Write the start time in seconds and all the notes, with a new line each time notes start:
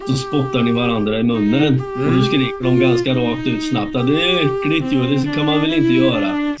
0.00 G4
1.33 D#4
1.78 G4
2.61 F4
3.07 D#4
3.97 G4
4.80 C4
5.25 D4
5.68 E4
6.12 D4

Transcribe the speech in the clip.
så spottar ni varandra i munnen. Mm. Och då mm. skriker de ganska rakt ut snabbt att det är äckligt ju, det kan man väl inte göra.